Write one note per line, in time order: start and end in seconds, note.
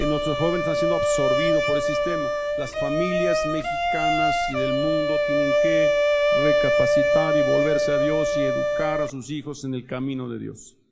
0.00 2.72 D5
2.73 3.63 D#5
3.63 4.53 F5
4.53 9.08 D5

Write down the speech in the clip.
Y nuestros jóvenes están siendo absorbidos por el sistema. Las familias mexicanas y del mundo tienen que recapacitar y volverse a Dios y educar a sus hijos en el camino de Dios